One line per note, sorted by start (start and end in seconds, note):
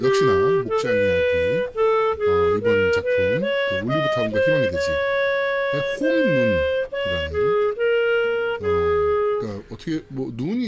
0.00 0.64 G4
0.67 0.83 A4
0.83 1.69 B4
1.74 2.17 A4
2.17 2.59 G#4
2.61 3.03 A#4
3.03 3.41 B4
3.41 3.84 C#5
3.87 4.30 D#5
4.31 4.73 C5
4.73 6.00 C#5
6.00 6.86 C5
6.92 7.31 C#5
7.31 7.73 G#4
7.76 8.60 A#4
8.60 9.46 G#4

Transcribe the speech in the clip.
역시나 목장 이야기. 어, 이번 작품 그 올리브타운과 희망의 대지의 홈눈이라는 어, 그러니까 어떻게 뭐 눈이